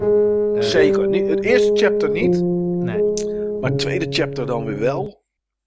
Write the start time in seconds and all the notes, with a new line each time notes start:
0.00 G#3
0.74 G3
1.45 G#3
2.20 F3
2.91 G#3
3.64 C#3